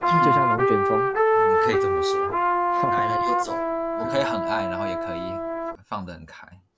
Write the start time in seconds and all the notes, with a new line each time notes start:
0.02 F4
0.58 G4
1.15 A4
1.72 G4
2.31 F4
3.46 E4